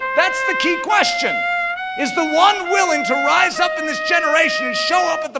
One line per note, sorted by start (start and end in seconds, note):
0.00 0.88 C5
0.89 1.76 F5
1.76 2.64 F#5
2.64 3.53 F5
3.54 5.27 D#5